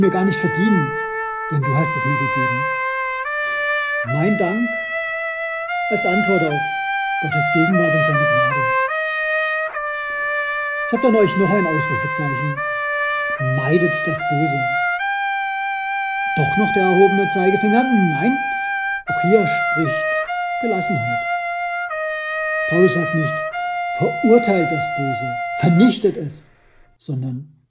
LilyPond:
\new Staff \with { instrumentName = "trumpet" } { \time 4/4 \tempo 4 = 74 a'2 c''2 | d''4 e''2 f''4 | g''4 f''8 dis''8 d''8 c''8 dis''4 | d''4. c''2 d''8~ |
d''8 dis''4 f''4 g''4.~ | g''2.~ g''8 f''8~ | f''8 dis''8 f''2 dis''4~ | dis''4 f''2. | }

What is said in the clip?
mir gar nicht verdienen, denn du hast es mir gegeben. Mein Dank als Antwort auf Gottes Gegenwart und seine Gnade. Ich habe dann euch noch ein Ausrufezeichen. Meidet das Böse. Doch noch der erhobene Zeigefinger? Nein, auch hier spricht Gelassenheit. Paulus sagt nicht, verurteilt das Böse, vernichtet es, sondern